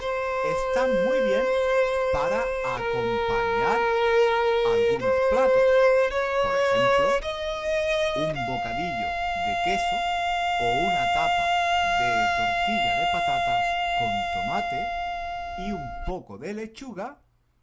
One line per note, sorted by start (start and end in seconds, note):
0.00 2.77 C5
2.77 4.99 A#4
4.99 6.10 C5
6.10 7.21 C#5
7.22 8.33 D#5
8.35 16.11 F5